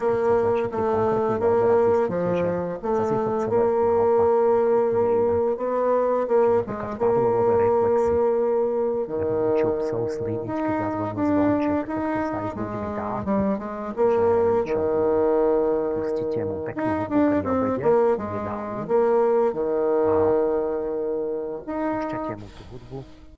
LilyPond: \new Staff \with { instrumentName = "bassoon" } { \time 4/4 \tempo 4 = 86 ais4 a4 ais4 f4 | a4 ais2. | b4 ais8 gis8 ais2~ | ais4 dis2 dis'4 |
d'4 dis'4 gis4 g8 gis8 | ais4 dis2. | dis'8 d'8 c'8 ais8 gis4 ais4 | dis2. dis'4 | }